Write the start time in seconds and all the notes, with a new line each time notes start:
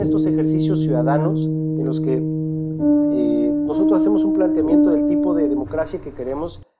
0.00 D#3
2.79 D4
3.70 D#4
4.68 D4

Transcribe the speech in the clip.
estos ejercicios ciudadanos en los que eh, nosotros hacemos un planteamiento del tipo de democracia que queremos